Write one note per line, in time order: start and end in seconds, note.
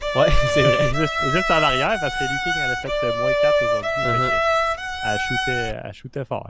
0.01 0.93 D5
0.93 1.88 E5
1.89 2.84 F#5
2.87 3.82 D5
3.82 4.77 E5
4.77 5.72 F#5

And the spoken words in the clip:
Ouais, c'est vrai. juste, en arrière, parce qu'Ellie King, elle a fait euh, moins 4 aujourd'hui. Uh-huh. Elle shootait, elle shootait fort.